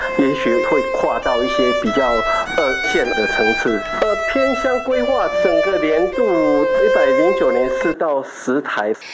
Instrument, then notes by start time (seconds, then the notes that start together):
violin
0.00 C5
1.22 D5
1.86 E5
2.45 F#5
3.04 G5
3.66 E5
4.91 D5
6.12 C5